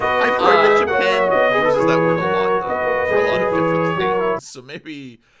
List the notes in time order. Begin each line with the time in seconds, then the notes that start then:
0.00 B3 F#4 B4 D#5
0.45 G#3 G#4 E5
0.86 A#3 F#4 C#5 F#5
1.10 E5
1.30 B3 D#5
1.51 G#4 B4
1.64 A4
1.75 E3 G#4 C#5
2.19 F#3 F#4 A#4
2.62 B3 B4 D#5
2.85 A#3
3.08 G#3 G#4
3.31 F#3
3.51 E3 C#5
3.95 F#3 F#4 A#4
4.19 E4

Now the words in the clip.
I've heard Uh, that Japan uses that word a lot though for a lot of different things. So maybe